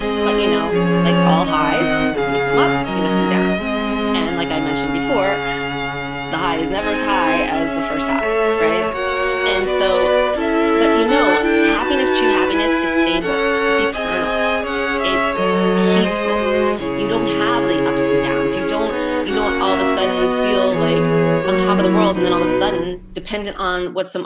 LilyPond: <<
  \new Staff \with { instrumentName = "violin" } { \time 4/4 \tempo 4 = 84 dis''4 cis''4 fis''4 f''4 | dis''2 f''2~ | f''4. gis''4 e''4.~ | e''8 fis''4 d''4 e''4 fis''8 |
g''8 a''4 gis''4 fis''4 gis''8~ | gis''8 fis''8 e''8 dis''2 cis''8~ | cis''2. fis''8 e''8 | dis''4 cis''2 b'4 | }
  \new Staff \with { instrumentName = "violin" } { \time 4/4 gis'2 dis''4 gis'4 | ais'4 gis'2.~ | gis'2.~ gis'8 cis''8~ | cis''4. b'4 a'4.~ |
a'8 b'2 cis''4 dis''8~ | dis''8 cis''2 c''4 gis'8~ | gis'2. fis'4~ | fis'4 gis'4 fis'8 e'8 dis'4 | }
  \new Staff \with { instrumentName = "viola" } { \time 4/4 c'4 cis'4. c'8 cis'4~ | cis'4 c'4 cis'2~ | cis'4. dis'4 cis'4 a'8~ | a'8 fis'2 e'4 d'8 |
e'8 fis'4 e'4 a'4 gis'8~ | gis'4. a'4 gis'8 fis'8 e'8~ | e'2~ e'8 dis'8 cis'4 | b2 ais4 fis4 | }
  \new Staff \with { instrumentName = "cello" } { \time 4/4 gis4 f4 dis4 cis4 | fis4 gis4 cis2~ | cis4. c'4 cis'4 a8~ | a8 ais4 b4 cis'4 d'8~ |
d'8 dis'4 e'4 cis'4 c'8~ | c'8 cis'4 fis4 gis4 cis8~ | cis2 cis'8 b8 ais4 | b4 e4 fis4 b,4 | }
>>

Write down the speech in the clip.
But you know, like all highs, when you come up, you must come down. And like I mentioned before, the high is never as high as the first high, right? And so, but you know, happiness, true happiness is stable, it's eternal, it's peaceful. You don't have the ups and downs. You don't, you don't all of a sudden feel like on top of the world and then all of a sudden, dependent on what some